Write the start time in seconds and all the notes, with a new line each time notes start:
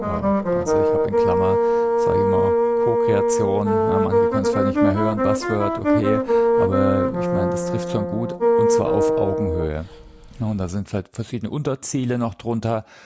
0.00 G#3
0.21 G3
0.43 F3
0.64 D#3
1.11 A#3
3.64 A3
4.10 A#3
4.30 C4
4.42 A#3
4.51 C4
4.73 D4
4.94 E4
5.16 C4
5.41 F4
5.58 E4
5.84 D4
6.02 C4
6.27 A#3
6.69 C4
7.12 F3
8.39 A#3
8.83 D#3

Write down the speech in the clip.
Äh, also ich habe in Klammer, sage ich mal, Co-Kreation, ja, manche können es vielleicht nicht mehr hören, Buzzword, okay, aber ich meine, das trifft schon gut und zwar auf Augenhöhe. Und da sind vielleicht verschiedene Unterziele noch drunter.